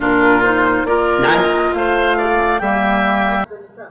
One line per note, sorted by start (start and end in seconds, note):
0.00 0.84 A#2
0.00 0.41 D4
0.00 0.87 F4
0.00 0.42 A#4
0.42 0.86 D#4
0.42 0.85 C5
0.84 1.71 A#3
0.84 2.61 F4
0.84 1.75 A#4
0.84 1.29 D5
1.30 1.73 D#5
1.73 2.61 A3
1.73 2.17 C5
1.73 2.58 F5
2.17 2.61 D5
2.58 3.44 G3
2.58 3.44 A#3
2.58 3.44 E5
2.58 3.44 G5